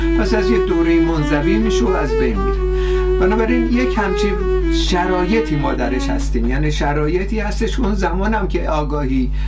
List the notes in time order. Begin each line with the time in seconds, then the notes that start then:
0.00 E4
0.26 F#4
0.68 E4
1.18 D4
1.41 E4
1.61 F#4
1.87 G#4
2.07 A4
2.35 G4
2.56 F#4
3.47 E4
3.73 F#4
3.94 G#4
4.39 F#4
4.62 E4
4.89 D#4
5.79 C#4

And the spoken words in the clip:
پس از یه دوره منزوی میشه و از بین میره. بنابراین یک همچی شرایطی ما درش هستیم. یعنی شرایطی هستش اون زمان هم که آگاهی